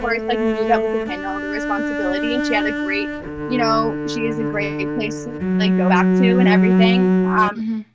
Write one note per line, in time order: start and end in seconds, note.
0.00 1.06 A3
1.06 3.20 D4
3.25 5.40 D3
5.40 7.49 F#3